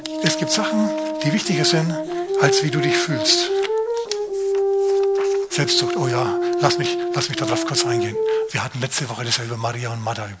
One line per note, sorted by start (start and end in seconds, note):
0.00 1.42 D#4
1.44 1.84 F4
1.85 2.05 D#4
2.06 2.26 F4
2.26 2.66 G4
2.67 3.08 F4
3.08 3.27 D#4
3.27 3.46 F4
3.46 3.66 G4
3.66 3.86 A4
3.86 4.06 A#4
4.06 4.26 G#4
4.28 5.49 G4
5.51 7.31 F4
7.31 7.71 E4
7.71 8.11 F4
8.11 8.52 A4